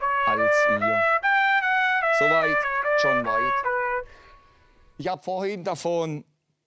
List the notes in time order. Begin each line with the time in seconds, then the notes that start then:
0.00 C#5
0.37 D5
0.80 E5
1.22 G5
1.61 F#5
2.02 E5
2.42 D5
2.63 C#5
2.83 D5
3.24 C#5
3.64 B4